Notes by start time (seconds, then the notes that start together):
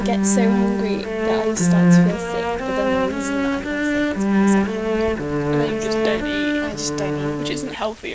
0.00 G3
1.03 A3
1.59 F3
2.10 A#3
2.59 C4
3.10 C#4
3.63 D4
4.15 G3
4.66 A3
5.18 D3
5.68 A3
6.19 D4
6.72 D3